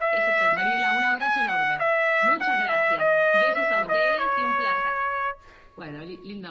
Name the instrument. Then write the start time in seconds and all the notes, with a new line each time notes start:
trumpet
0.00 E5
0.56 F#5
1.19 G#5
1.48 F#5
1.79 E5
2.39 F#5
2.68 E5
2.98 D#5
3.55 E5
3.88 D#5
4.18 C#5